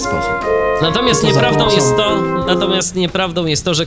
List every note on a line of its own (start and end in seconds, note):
0.00 0.41 C#4
0.00 1.22 F4
0.00 0.20 G#4
0.00 0.42 F5
0.20 0.41 A#4
0.42 0.82 A3
0.42 0.83 C5
0.42 0.82 D#5
0.82 1.02 A#3
0.82 1.66 A#4
0.82 1.23 C#5
1.03 1.23 G#3
1.23 1.64 G3
1.23 2.03 D#4
1.23 1.62 D#5
1.62 2.05 G#3
1.62 2.03 G#4
1.62 2.44 C5
2.03 2.45 E3
2.03 2.84 C4
2.03 2.43 G4
2.45 2.85 F3
2.45 2.86 F4
2.45 2.85 G#4